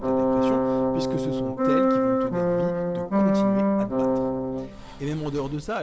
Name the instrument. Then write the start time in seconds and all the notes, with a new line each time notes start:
bassoon
0.00 C3
1.56 C4
2.30 F3
3.10 G3
3.87 C3